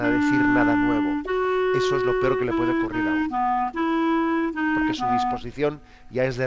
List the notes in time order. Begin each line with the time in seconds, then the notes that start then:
0.00 D4
1.24 F#4
2.47 E4
2.90 D#4
3.29 B3
3.74 E4
4.53 D#4
4.97 B3